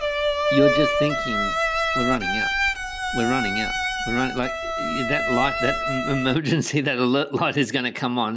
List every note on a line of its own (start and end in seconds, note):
0.00 1.09 D5
1.09 2.19 E5
2.20 2.75 G5
2.75 4.40 F#5
4.43 6.36 E5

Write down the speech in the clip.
you're just thinking we're running out. We're running out we're running like that light, that emergency, that alert light is going to come on.